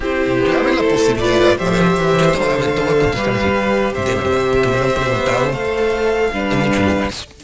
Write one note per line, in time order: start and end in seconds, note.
0.00 0.37 C4
0.00 1.19 E4
0.00 0.77 G4
0.00 1.17 C5
0.39 0.77 B3
0.77 1.56 A3
0.77 1.17 A4
1.17 1.58 F4
1.17 1.57 B4
1.17 1.57 D5
1.57 1.97 F3
1.57 2.37 G4
1.57 3.14 C5
1.57 2.37 E5
1.97 2.36 E3
2.36 3.14 D3
2.36 3.16 A4
2.36 3.93 F5
3.14 3.93 G3
3.14 5.53 G4
3.14 3.93 B4
3.93 4.72 C3
3.93 6.30 C5
3.93 5.51 E5
4.73 5.12 C4
5.12 5.49 B3
5.49 6.28 A3
5.49 6.32 A4
5.49 7.11 F5
6.32 7.11 G3
6.32 7.11 D4
6.32 7.11 B4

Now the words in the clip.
Cabe la posibilidad. A ver, yo te voy, a ver, te voy a contestar así, de verdad, porque me lo han preguntado en muchos lugares.